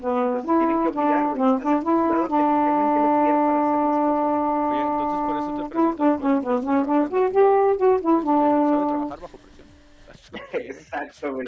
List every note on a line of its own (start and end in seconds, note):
0.00 0.44 B3
0.44 0.90 E4
0.92 1.36 D4
1.36 1.59 C4
1.62 1.82 D4
1.82 2.27 E4
2.27 5.70 D4
5.71 5.94 E4
5.96 6.19 D4
6.19 6.42 C#4
6.42 6.63 B3
6.63 6.85 C#4
6.85 7.08 D4
7.10 7.31 F#4
7.31 7.76 G4
7.77 8.00 F#4
8.00 8.23 E4
8.23 9.15 D4